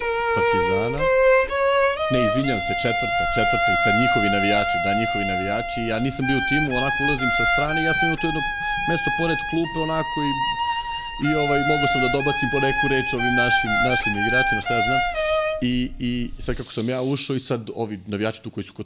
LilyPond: \new Staff \with { instrumentName = "violin" } { \time 4/4 \tempo 4 = 123 ais'2 c''4 cis''4 | dis''4 f''2.~ | f''1~ | f''8. g''4 gis''4 f''4 g''16~ |
g''8. gis''2. ais''16~ | ais''2. f''4~ | f''4 gis''2 g''4 | f''8 g''16 gis''16 g''4 f''4 dis''4 | }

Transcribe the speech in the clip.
Partizana, Ne, izvinjam se, četvrta, četvrta i sad njihovi navijači, da, njihovi navijači. Ja nisam bio u timu, onako ulazim sa strane ja sam imao tu jedno mesto pored klupe, onako i, i ovaj, mogu sam da dobacim po neku reč ovim našim, našim igračima, šta ja znam. I, I sad kako sam ja ušao i sad ovi navijači tu koji su kod